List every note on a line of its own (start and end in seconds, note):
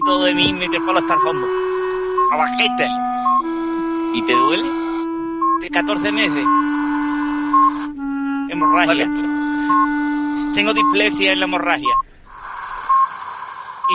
0.00 0.57 D4
0.63 1.16 E4
1.16 2.28 F#4
2.28 3.39 B3
3.39 5.66 E4
5.68 7.94 D4
7.94 8.50 C#4
8.50 11.89 D4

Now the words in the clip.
todo de mí y metí el palo hasta el fondo. A bajete, ¿Y te duele? de 14 meses. Hemorragia. Tengo displesia en la hemorragia. Y